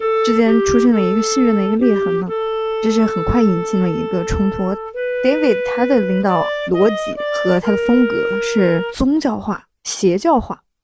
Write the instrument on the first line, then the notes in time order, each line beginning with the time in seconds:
clarinet
0.00 A4
0.45 G4
0.89 A4
1.79 G4
2.26 A4
4.94 B4
6.26 D5
6.72 D#5
7.15 D5
7.62 A#4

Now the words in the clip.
之间出现了一个信任的一个裂痕嘛，就是很快引进了一个冲突。David 他的领导逻辑和他的风格是宗教化、邪教化，